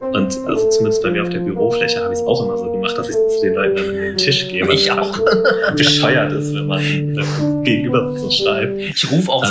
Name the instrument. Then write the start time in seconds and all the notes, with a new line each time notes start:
tuba
0.01 C4
0.53 A3
1.03 F3
1.55 A#3
3.11 A3
3.62 G3
4.14 F#3
4.63 G3
5.17 A3
5.70 D3
7.38 D4
7.88 B3
8.38 G3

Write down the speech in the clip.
Und also zumindest bei mir auf der Bürofläche habe ich es auch immer so gemacht, dass ich zu den Leuten dann an den Tisch gehe. Ich auch. bescheuert ist, wenn man, wenn man gegenüber so schreibt. Ich rufe auch Ähm.